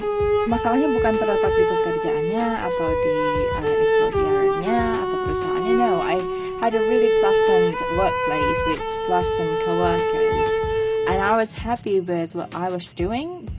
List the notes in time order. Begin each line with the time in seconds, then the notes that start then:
0.00 G#4
0.50 A4
2.61 B4
3.61 A4
4.12 G4
4.64 F#4
6.70 A4
7.73 B4
8.77 A4